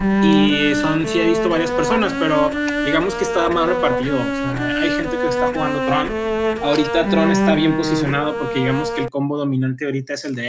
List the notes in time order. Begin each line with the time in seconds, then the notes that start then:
0.00 G3
0.49 D4
1.02 A3
1.51 B3
2.02 C#4
2.52 D4
3.01 A#3
3.52 B3
4.06 C#4
4.57 D4
5.04 B3
5.55 C4
6.08 A3
6.56 A#3
7.04 G3
7.55 D#3
8.10 A#3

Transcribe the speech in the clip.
Y son, sí he visto varias personas, pero digamos que está más repartido. O sea, hay gente que está jugando Tron. Ahorita Tron está bien posicionado porque digamos que el combo dominante ahorita es el de